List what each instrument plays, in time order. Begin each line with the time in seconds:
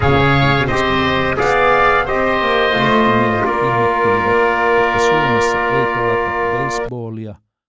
0.00 double bass C#3, trombone G#4, oboe C#5, trumpet F5
0.66 double bass C4, trombone G4, oboe C5, trumpet D#5
1.35 double bass B3, trombone G#4, oboe D5, trumpet F5
2.05 double bass C4, trombone G4, oboe C5, trumpet D#5
2.41 double bass A#3
2.71 double bass A3, trombone F4
3.44 double bass A#3, oboe A#4, trumpet D5